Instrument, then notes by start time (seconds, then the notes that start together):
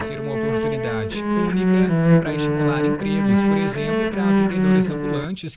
cello
0.00 A3
1.14 G#3
1.52 F#3
1.89 E3
2.25 D3
2.99 G3
3.74 A3
4.11 G3
4.49 F#3
4.88 D3